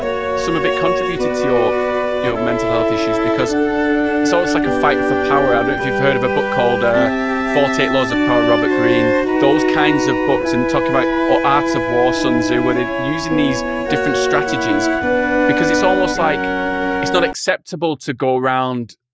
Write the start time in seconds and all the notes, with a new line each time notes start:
0.00 A#3 F#4 C#5
1.18 B3 B4 D5
2.30 C#4 E4 A4 E5
3.47 D4 F#5
4.61 B3 G4 G5
5.78 G3 G4 B4
6.92 C4 E5 A5
8.09 D4 F#4 D5
8.69 C5
9.23 D#4 B4 A#5
10.42 E4 G#5
12.13 D#4
12.71 C#4 C#5
13.29 B3
13.85 A#3 F#4 F#5
14.44 E4
15.01 B3 D4 B4
16.15 F#3 C#4 A#4